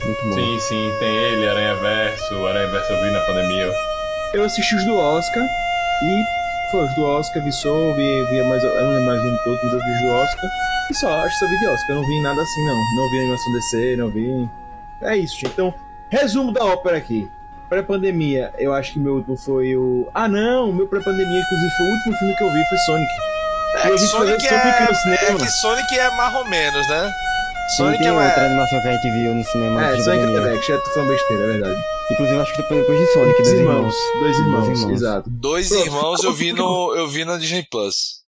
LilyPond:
\new Staff \with { instrumentName = "violin" } { \time 4/4 \tempo 4 = 55 cis''2 dis''2 | f''2. dis''4~ | dis''4 f''8 fis''8 gis''4 ais''4~ | ais''4 gis''2.~ |
gis''2.~ gis''16 fis''8.~ | fis''16 f''4 dis''4 f''4 fis''8.~ | fis''16 gis''8 fis''8 f''4.~ f''16 dis''4 | cis''4 dis''4 b'4 ais'4 | }